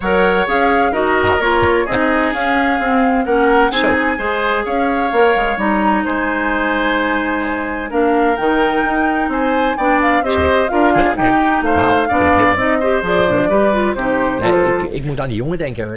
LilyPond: <<
  \new Staff \with { instrumentName = "flute" } { \time 4/4 \tempo 4 = 129 fis''4 f''4 dis''4 cis''4 | dis''4 f''2 fis''4 | gis''2 f''2 | ais''4 gis''2.~ |
gis''4 f''4 g''2 | gis''4 g''8 f''8 dis''4 f''4 | g''4 f''2 dis''4 | d''2 c''2 | }
  \new Staff \with { instrumentName = "oboe" } { \time 4/4 cis''2 ais'2 | gis'2. ais'4 | gis'4 c''4 cis''2~ | cis''4 c''2.~ |
c''4 ais'2. | c''4 d''4 c''4 ais'8 gis'8 | g'4 c''4 d''4. c''8~ | c''4 b'4 g'4 a'4 | }
  \new Staff \with { instrumentName = "clarinet" } { \time 4/4 ais'4 gis'4 fis'4 f'4 | dis'4 cis'4 c'4 cis'4 | dis'4 gis'2 ais'4 | dis'1~ |
dis'4 d'4 dis'2~ | dis'4 d'4 g'4 f'4 | dis'2 d'4 dis'8 g'8 | gis'8 d'8 g'8 f'8 dis'4 f'4 | }
  \new Staff \with { instrumentName = "bassoon" } { \time 4/4 fis4 cis'4 dis'4 ais4 | c'4 cis'4 c'4 ais4 | c'4 gis4 cis'4 ais8 gis8 | g4 gis2.~ |
gis4 ais4 dis4 dis'4 | c'4 b4 c'4 d'4 | dis'4 a4 b4 c'4 | f4 g4 c4 f4 | }
>>